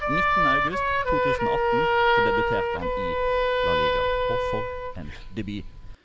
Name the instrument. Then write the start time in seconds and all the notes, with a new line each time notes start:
oboe
0.00 D5
0.71 C#5
1.05 B4
1.38 A#4
2.81 B4